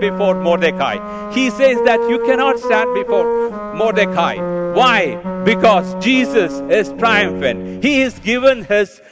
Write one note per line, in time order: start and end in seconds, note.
0.00 0.87 F#3
0.88 1.72 G#3
1.72 2.59 A#3
2.60 3.04 B3
3.06 3.49 A#3
3.49 3.90 G#3
3.90 4.33 F#3
4.34 5.21 F3
5.23 6.09 F#3
6.10 6.96 C#3
6.96 7.83 F#2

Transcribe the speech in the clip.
before Mordecai. He says that you cannot stand before Mordecai. Why? Because Jesus is triumphant. He is given his